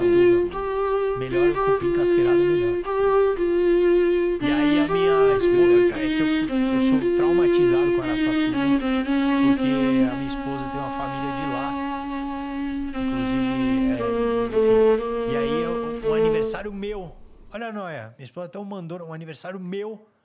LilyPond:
\new Staff \with { instrumentName = "viola" } { \time 4/4 \tempo 4 = 116 f'4 g'4. f'8 g'8 f'8~ | f'4. g'4 f'4.~ | f'8 d'4 g'4 f'4 dis'8~ | dis'8 c'4 f'2 dis'8~ |
dis'8 cis'8 c'8 cis'4 c'4 cis'8~ | cis'1~ | cis'4 c'2 ais4 | a4 ais2 a4 | }